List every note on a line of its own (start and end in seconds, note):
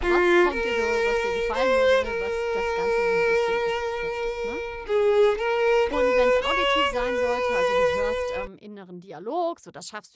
0.02 0.50 F4
0.50 1.53 A#4
1.54 2.04 C5
2.04 4.86 A#4
4.87 5.38 G#4
5.38 5.89 A#4
5.91 6.41 B4
6.41 6.92 C#5
6.92 8.46 B4